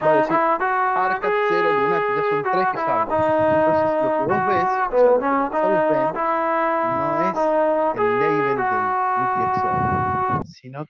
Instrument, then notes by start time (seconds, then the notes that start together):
trombone
0.01 D#4
0.29 E4
0.60 F#4
1.21 G#4
2.44 F#4
2.76 E4
3.09 D#4
4.29 F#4
4.90 B3
5.20 C#4
5.52 D#4
6.14 E4
7.35 D#4
7.97 G#4
8.57 F#4